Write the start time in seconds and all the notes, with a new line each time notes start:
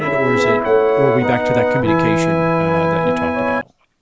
0.00 C#4 E4 G#4 E5
0.34 B3
0.62 A3 C#5 F#5
1.20 B3 D#4 B4
1.83 E3 E4 G#5
3.03 B3
3.33 C#5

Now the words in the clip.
it, or is it, or are we back to that communication uh, that you talked about?